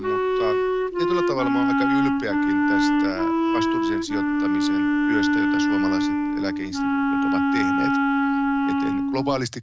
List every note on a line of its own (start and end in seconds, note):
0.00 0.90 F#4
0.91 1.34 F4
1.34 2.24 C#4
2.28 3.14 D4
3.14 4.04 E4
4.07 6.70 D4
6.70 9.39 C#4